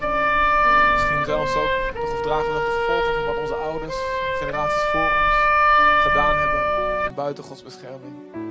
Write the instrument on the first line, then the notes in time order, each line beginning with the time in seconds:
oboe
0.00 D5
1.27 C5
1.94 A#4
3.88 C5
4.52 D5